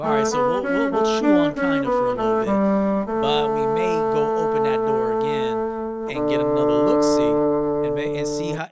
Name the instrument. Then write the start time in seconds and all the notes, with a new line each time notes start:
bassoon
0.03 A3
0.30 B3
0.62 C#4
0.91 A3
1.21 D4
1.56 C#4
1.84 B3
2.17 A3
2.45 G3
3.06 A3
6.13 D3